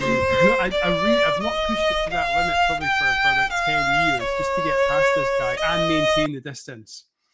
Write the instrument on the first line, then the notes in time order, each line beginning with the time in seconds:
violin
0.00 C5
0.71 D5
1.40 D#5
2.11 F5
2.80 G5
3.49 F5
4.19 C#5
5.57 D#5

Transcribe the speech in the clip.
I, I really I've not pushed it to that limit probably for, for about 10 years just to get past this guy and maintain the distance.